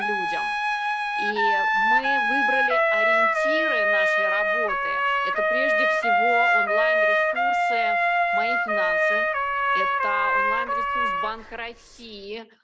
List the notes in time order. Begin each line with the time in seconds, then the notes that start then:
0.00 G#5
1.35 A5
2.03 G#5
2.69 E5
3.35 D#5
4.68 C#5
5.35 D#5
6.02 F5
6.66 D#5
7.35 F5
8.68 D#5
9.33 C#5
9.99 C5
10.67 C#5